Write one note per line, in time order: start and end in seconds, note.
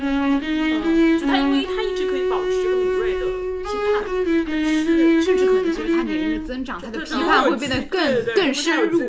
0.00 0.40 C#4
0.41 0.81 D#4
0.83 1.21 E4
1.21 1.61 C#4
1.64 3.64 F#4
3.64 4.04 G#4
4.06 4.25 F#4
4.25 4.46 E4
4.46 4.85 D#4
4.85 5.25 E4
5.25 5.64 F#4
5.64 5.74 E4
5.77 5.86 D#4
5.86 6.05 E4
6.05 6.46 D#4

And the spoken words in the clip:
嗯，就他因为他一直可以保持这个敏锐的批判，但是甚至可能随着他年龄的增长，他的批判会变得更更深入。